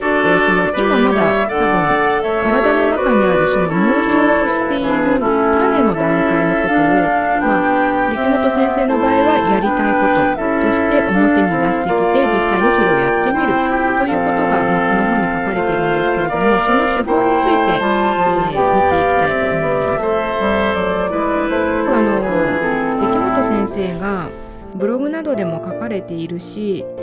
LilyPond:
<<
  \new Staff \with { instrumentName = "flute" } { \time 4/4 \tempo 4 = 81 d''4. e''8 fis''4 e''4 | d''4 cis''4 b'4 a'4 | e''4 f''4 g''4 e''4 | a''4 g''4 e''4 f''4~ |
f''4 g''2 f''4~ | f''2. g''4 | a''4 g''8 f''8 e''2 | d''4 c''4 b'8 a'4. | }
  \new Staff \with { instrumentName = "oboe" } { \time 4/4 a'4 b'8 cis''8 d''4 cis''4 | b'4 a'4. gis'8 e'4 | a'2 g'2 | c''4 b'4 a'2 |
d''2 c''8 g'8 a'4~ | a'4 c''4 d''4 c''4~ | c''4 d''2 c''4~ | c''8 b'4 a'8 gis'4 e'4 | }
  \new Staff \with { instrumentName = "clarinet" } { \time 4/4 fis'4 g'4 a'4. g'8 | fis'4 e'4. d'8 cis'4 | e'4 d'2 c'8 b8 | e'4 d'4 e'4 d'8 e'8 |
f'2 e'4 c'4~ | c'4 f'4 ais'4 e'4 | f'4 g'2 a'4~ | a'8 e'4. d'8 c'4. | }
  \new Staff \with { instrumentName = "bassoon" } { \time 4/4 d'4 g4 d4 a4 | b4 cis'8 d'8 e'8 e8 a4 | cis'4 d'4 b4 c'4 | a4 b4 cis'4 d'8 c'8 |
ais8 a8 ais4 c'4 f4~ | f4 a4 ais8 c'8 ais8 a8 | g8 f8 b4 c'8 b8 a8 g8 | fis8 gis8 a4 e4 a,4 | }
>>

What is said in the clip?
えー、その今まだ多分体の中にあるその妄想をしている種の段階のことをまあ力本先生の場合はやりたいこととして表に出してきて実際にそれをやってみるということが、まあ、この本に書かれているんですけれどもその手法について、えー、見ていきたいと思います。あの力本先生がブログなどでも書かれているし、